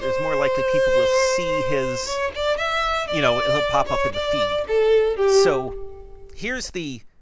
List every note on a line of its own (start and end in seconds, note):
0.00 2.05 C5
2.05 2.31 C#5
2.35 2.57 D5
2.57 3.07 E5
3.07 3.84 D5
3.86 4.12 C#5
4.13 4.65 D5
4.67 5.16 A4
5.16 5.68 G4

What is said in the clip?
It's more likely people will see his, you know, he'll pop up in the feed. So here's the